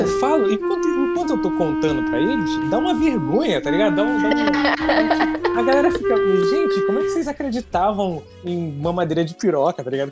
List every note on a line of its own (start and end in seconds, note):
0.00 0.59 G4
0.59 1.19 F4
1.19 3.59 D#4
3.62 4.77 D4
4.77 5.37 D#4
5.38 5.98 F4
6.00 7.20 G4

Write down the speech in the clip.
eu falo, enquanto, enquanto eu tô contando pra eles, dá uma vergonha, tá ligado? Dá um. Dá um- a galera fica. Gente, como é que vocês acreditavam em mamadeira de piroca, tá ligado?